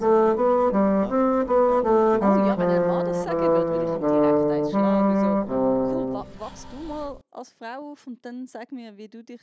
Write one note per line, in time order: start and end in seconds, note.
0.00 0.35 A3
0.35 0.72 B3
0.72 1.08 G3
1.08 1.45 C4
1.46 1.83 B3
1.83 2.19 A3
2.20 2.55 G3
2.55 3.26 F3
3.26 3.99 E3
3.99 4.71 D3
4.71 5.44 G3
5.47 6.20 C3